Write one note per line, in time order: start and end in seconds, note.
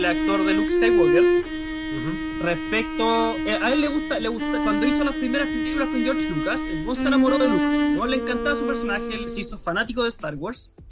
0.00 0.69 D#4
0.69 1.42 F4
1.45 4.37 D#4
4.39 5.09 D4
5.09 6.92 D#4
6.95 7.26 C4
7.26 7.99 D4
8.02 9.48 A#3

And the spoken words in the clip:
el actor de Luke Skywalker, Respecto, eh, a él le gusta, le gusta, cuando hizo las primeras películas con George Lucas, el bon se enamoró de Luke, el le encantaba su personaje, él se hizo fanático de Star Wars,